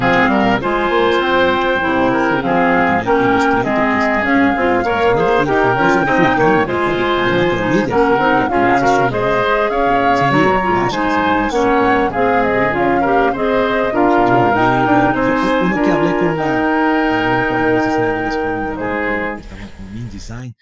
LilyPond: <<
  \new Staff \with { instrumentName = "flute" } { \time 4/4 \tempo 4 = 99 f''4 gis''4 g''2 | f''4 g''4 dis''4 f''4~ | f''4 g''2 gis''4~ | gis''4 fis''4 f''4 dis''4 |
f''4 ais''4 gis''4 fis''4 | f''8 dis''8 f''4 dis''4 f''4 | g''4 gis''2 g''4~ | g''2. c''4 | }
  \new Staff \with { instrumentName = "oboe" } { \time 4/4 gis'8 ais'8 c''2~ c''8 ais'8 | gis'4 ais'4 gis'2 | cis''8 c''8 ais'4 dis''8 cis''8 c''4~ | c''4 ais'4 gis'8 ais'8 c''4 |
cis''2 c''4 cis''4 | gis'4. ais'8 c''4 ais'4~ | ais'4 c''4 ais'2~ | ais'2. gis'4 | }
  \new Staff \with { instrumentName = "clarinet" } { \time 4/4 c'4 f'2 e'4 | c'4 cis'4 c'4 cis'8 f'8 | ais'8 gis'8 g'8 f'8 dis'4 f'4~ | f'8 dis'8 cis'8 dis'8 f'8 fis'8 gis'4~ |
gis'4 fis'8 f'8 dis'4 cis'4 | gis'4 f'8 g'8 gis'4 f'4 | dis'2 f'4 dis'4~ | dis'1 | }
  \new Staff \with { instrumentName = "bassoon" } { \time 4/4 f8 g8 gis8 ais8 c'4 c4 | f4 ais4 gis4 cis'8 c'8 | ais4 dis'8 cis'8 c'8 ais8 gis4 | f4 ais8 c'8 cis'4 gis4 |
cis'4 fis4 gis4 ais4 | c'4 cis'4 c'4 d'4 | dis'8 d'8 c'4 d'4 dis'4~ | dis'4 dis2 gis4 | }
>>